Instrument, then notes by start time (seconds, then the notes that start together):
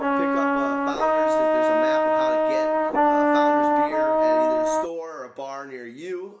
trombone
0.00 C#4
0.99 D#4
2.95 D4
3.90 D#4